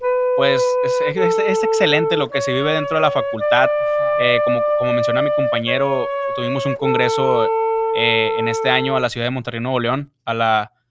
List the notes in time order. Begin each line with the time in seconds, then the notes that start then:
0.00 B4
1.14 A4
2.30 C#5
3.38 D5
5.64 C#5
6.79 A4